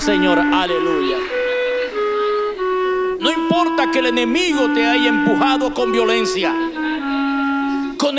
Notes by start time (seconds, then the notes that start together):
0.01 D4
0.63 F#4
1.29 B4
1.91 G#4
2.55 F#4
3.17 E4
4.47 D4
5.77 F#4
6.39 E4
6.71 D#4
6.97 C#4